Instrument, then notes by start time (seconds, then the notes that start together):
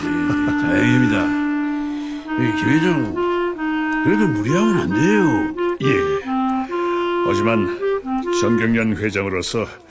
clarinet
0.00 D4
2.24 D#4
3.13 F4
3.55 D#4
4.45 F4
4.87 D#4
5.54 F4
5.80 G4
6.22 C4
6.68 F4
7.78 G4
8.01 C4
8.23 F4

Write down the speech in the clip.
예, 다행입니다. 예, 김 회장 그래도 무리하면 안 돼요. 예. 하지만 정경련 회장으로서